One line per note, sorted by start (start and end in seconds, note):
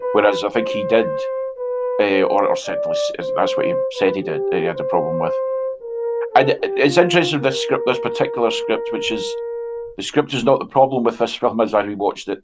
0.00 0.49 B4
0.51 1.56 C5
1.56 2.09 B4
2.10 2.63 C5
2.64 3.17 D5
3.18 3.93 C5
3.93 4.20 B4
4.20 4.72 G4
4.72 5.78 C5
5.80 6.31 A#4
6.31 6.57 A4
6.59 6.83 G4
6.83 7.36 F4
7.38 9.99 A#4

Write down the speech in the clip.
whereas I think he did, uh, or, or certainly that's what he said he did. He had a problem with. And it's interesting this script, this particular script, which is the script is not the problem with this film as I rewatched it.